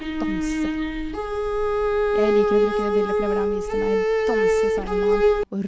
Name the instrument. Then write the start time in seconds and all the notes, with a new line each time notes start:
viola
0.00 D#4
1.14 G#4
3.68 A4
4.86 G#4